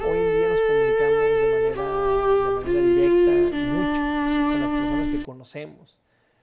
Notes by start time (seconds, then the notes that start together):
0.00 A4
1.75 G4
2.66 F4
3.51 D4